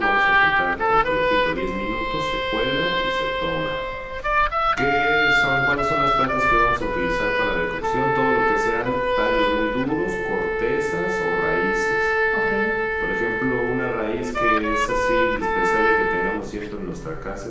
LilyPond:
\new Staff \with { instrumentName = "oboe" } { \time 4/4 \tempo 4 = 117 g'4. a'8 b'4 c''4~ | c''1~ | c''16 d''8 e''8 f''2 e''8.~ | e''16 d''4 b'2 a'8.~ |
a'4~ a'16 b'2 a'8.~ | a'1~ | a'1 | d''8 cis''8 b'4 a'2 | }